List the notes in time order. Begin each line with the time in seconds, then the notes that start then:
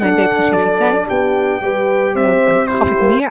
0.00 D4 A4 F#5
0.52 F#3 D5
1.06 B3 G4 G5
1.60 G3 G4 B4
2.14 C4 C5 E5
2.67 E4 G4 C5
2.99 A#3